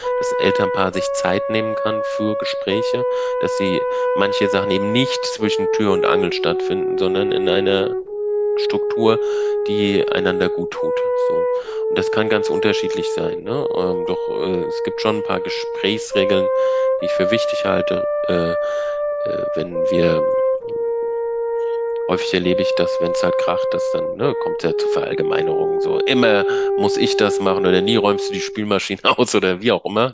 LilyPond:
\new Staff \with { instrumentName = "horn" } { \time 4/4 \tempo 4 = 67 b'4 cis''2 b'4~ | b'2 a'8 gis'8 fis'4~ | fis'4 gis'2. | b'4 a'2 ais'4~ |
ais'2 c''4 d''4~ | d''2 c''4 ais'4~ | ais'4 c''2 ais'8 gis'8 | g'1 | }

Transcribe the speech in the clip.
das Elternpaar sich Zeit nehmen kann für Gespräche, dass sie manche Sachen eben nicht zwischen Tür und Angel stattfinden, sondern in einer Struktur, die einander gut tut. So. Und das kann ganz unterschiedlich sein. Ne? Ähm, doch äh, es gibt schon ein paar Gesprächsregeln, die ich für wichtig halte, äh, äh, wenn wir häufig erlebe ich das, wenn es halt kracht, dass dann ne, kommt ja zu Verallgemeinerungen. So immer muss ich das machen oder nie räumst du die Spülmaschine aus oder wie auch immer.